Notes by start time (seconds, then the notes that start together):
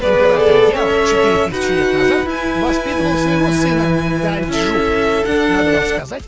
0.00 B3 G#4 B4 D5
0.37 A4
0.72 C#4 A4 C#5 E5
1.50 D#4 F#4 B4 F#5
2.25 E4 G#5
3.00 E3
4.48 C#4 A4 E5
5.25 D4 F#5